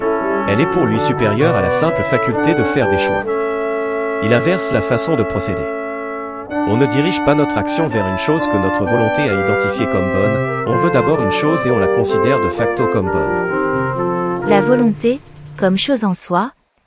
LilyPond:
<<
  \new Staff \with { instrumentName = "trumpet" } { \time 4/4 \tempo 4 = 129 a'2. d''4 | e''4 fis''4 g''4 e''4~ | e''1~ | e''2 fis''2~ |
fis''8 g''8 a''2 g''4 | f''4 e''2 c''4 | d''2 c''4 d''8 c''8 | ais'2 a'4 ais'4 | }
  \new Staff \with { instrumentName = "horn" } { \time 4/4 e'4 fis'2 b'4~ | b'8 a'4. b'4 a'4~ | a'1~ | a'1~ |
a'2 d''2 | b'4 c''4. ais'8 a'4~ | a'4 g'4. f'4. | g'2 f'2 | }
  \new Staff \with { instrumentName = "trombone" } { \time 4/4 cis'2 d'8 e'8 fis'4 | e'4 d'8 cis'8 d'4 cis'4~ | cis'1~ | cis'2 d'2~ |
d'4 e'4 f'4 d'4 | g'2. f'4 | d'8 c'8 ais4 c'4 ais8 c'8 | d'4 c'2 ais4 | }
  \new Staff \with { instrumentName = "tuba" } { \time 4/4 a8 g8 fis8 e8 d8 cis8 b,8 b8 | cis'4 d'4 g4 a4~ | a1~ | a2 d'2~ |
d'4 cis'4 d'4 b4 | g4 c'4 c4 f4 | fis4 g4 a4 ais8 a8 | g8 f8 dis8 c8 f4 d4 | }
>>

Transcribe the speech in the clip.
Elle est pour lui supérieure à la simple faculté de faire des choix. Il inverse la façon de procéder. On ne dirige pas notre action vers une chose que notre volonté a identifiée comme bonne, on veut d'abord une chose et on la considère de facto comme bonne. La volonté, comme chose en soi,